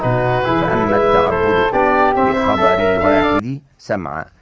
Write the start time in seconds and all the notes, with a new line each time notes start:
0.00 B2 D#4 F#4 B4
0.44 E3 E4 G#4
0.66 F#3 A4
0.86 G#3 B4 E5
1.28 A3 A4 C5
1.72 B3 D4 G4 D5
2.15 C4 E5
2.32 E4 C5
2.56 C#4 A4 E5
2.78 A#4
2.99 D4 A4 F5
3.23 D5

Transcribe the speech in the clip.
فأما التعبد بخبر الواحد سمعا